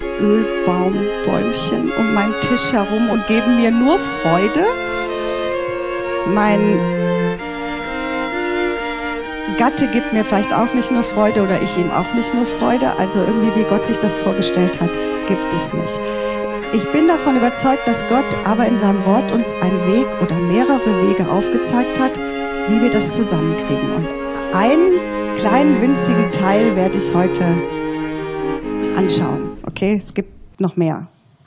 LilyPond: <<
  \new Staff \with { instrumentName = "violin" } { \time 4/4 \tempo 4 = 65 cis''4 dis''4 f''8 fis''8 gis''4 | fis''4 f''8 dis''8 cis''4 c''4 | f''2 g''2 | f''4. dis''2~ dis''8~ |
dis''2 f''2 | dis''2 cis''4 dis''4 | f''4 dis''4 cis''4 c''4 | cis''8 c''8 ais'2 gis'4 | }
  \new Staff \with { instrumentName = "violin" } { \time 4/4 gis'2 cis''4 dis''4 | cis''4 c''4. ais'4 a'8 | ais'2. c''4~ | c''4 ais'2. |
gis'8 ais'8 c''4 cis''2~ | cis''4 c''4 ais'4 gis'4~ | gis'2~ gis'8 g'8 gis'4~ | gis'2~ gis'8 g'8 dis'4 | }
  \new Staff \with { instrumentName = "viola" } { \time 4/4 f'4 gis'2. | cis'8 dis'8 f'2. | d'8 dis'8 f'8 d'8 dis'2~ | dis'4 d'4 g'4. f'8 |
dis'4 gis'2 ais'4~ | ais'4 gis'4 f'8 fis'8 f'8 dis'8 | cis'4 c'4 cis'4 dis'4 | gis8 dis'8 f'4 dis'8. cis'16 c'4 | }
  \new Staff \with { instrumentName = "cello" } { \time 4/4 cis'4 c'4 cis'4. c'8 | ais4 a4 ais4 f4 | ais8 c'8 d'8 ais8 dis'8 d'8 c'8 ais8 | gis4 ais4 dis4 dis'8 cis'8 |
c'4 gis4 cis'8 c'8 ais8 gis8 | g4 gis4 ais4 c'4 | cis'4 gis4 ais4 gis8 fis8 | f8 dis8 cis4 dis4 gis,4 | }
>>